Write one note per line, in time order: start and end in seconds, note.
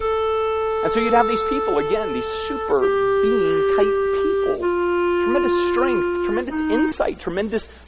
0.00 2.74 A4
2.78 4.59 G4
4.59 6.44 F4
6.47 6.92 D#4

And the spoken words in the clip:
And so you'd have these people, again, these super being type people. Tremendous strength, tremendous insight, tremendous